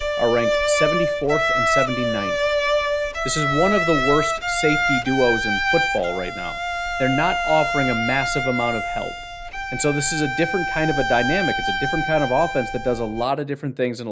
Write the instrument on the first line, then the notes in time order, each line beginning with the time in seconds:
violin
0.00 D5
1.29 E5
1.86 D5
3.14 E5
4.41 F5
5.04 G5
6.03 F5
9.52 G5